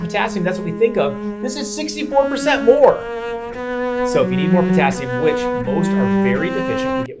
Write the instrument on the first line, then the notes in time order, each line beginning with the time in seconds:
cello
0.00 G#3
2.12 C#4
2.83 A#3
3.54 B3
4.21 F#3
4.94 B3
5.65 G3
6.37 C4